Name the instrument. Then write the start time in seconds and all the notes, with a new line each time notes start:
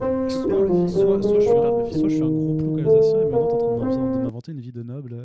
tuba
0.01 C4
0.49 G3
0.68 F3
0.94 G3
1.22 G#3
1.45 A#3
1.91 D#3
2.84 A3
3.32 A#3
3.81 C4